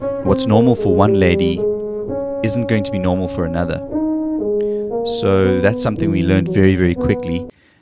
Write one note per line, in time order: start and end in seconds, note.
0.00 0.24 C#4
0.24 0.50 C4
0.51 0.76 A#3
0.76 1.02 G#3
1.04 1.56 G3
1.56 2.08 G#3
2.08 3.89 C#4
3.91 4.38 D#4
4.38 4.90 G#3
4.90 5.42 A#3
5.42 5.94 B3
5.97 6.45 E3
6.45 6.96 F#3
6.96 7.48 B3